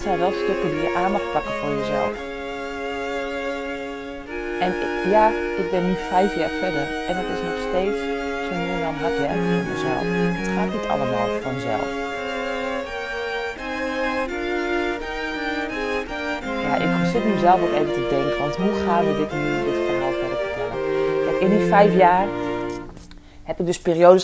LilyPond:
<<
  \new Staff \with { instrumentName = "violin" } { \time 4/4 \tempo 4 = 84 cis''2 dis''4 f''4~ | f''2 gis''2 | fis''2. f''4~ | f''8 fis''8 gis''2 dis''4 |
f''2 g''4 gis''4 | f''4 g''4 gis''8 g''8 f''4 | dis''4 d''4 dis''4 f''8 dis''8 | d''4 c''2 ais'4 | }
  \new Staff \with { instrumentName = "violin" } { \time 4/4 gis'4 ais'8 cis''4 c''8 cis''4~ | cis''2 ais'2~ | ais'2 gis'2 | ais'4 gis'8 fis'8 gis'8 ais'8 c''4 |
cis''2. c''4 | ais'2 gis'8 ais'8 c''4~ | c''4 ais'2 c''4~ | c''8 ais'4. a'4 f'4 | }
  \new Staff \with { instrumentName = "viola" } { \time 4/4 f'2 gis'2~ | gis'2 f'2 | dis'2. cis'4~ | cis'2. gis'4~ |
gis'2 ais'4 dis'4 | f'4 dis'4. d'8 c'4 | f'2 g'4 f'4~ | f'8 g'16 gis'16 g'4 f'8 dis'8 d'4 | }
  \new Staff \with { instrumentName = "cello" } { \time 4/4 cis'8 c'8 ais4 gis4 cis'4~ | cis'2 d'2 | dis'2 c'4 cis'4 | ais4 f8 dis8 f8 fis8 gis4 |
cis'4 c'4 ais4 c'4 | d'4 dis'8 d'8 c'8 ais8 gis8 f8 | g8 a8 ais4 g4 a4 | ais4 dis4 f4 ais,4 | }
>>